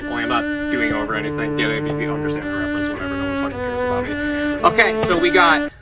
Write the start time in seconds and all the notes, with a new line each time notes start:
0.00 D4
1.08 D3
2.42 D4
2.99 C#4
3.51 B3
4.06 D4
4.58 A3
5.15 D4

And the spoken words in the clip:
only I'm not doing over anything. Get it if you understand the reference, whatever. No one fucking cares about me. Okay, so we got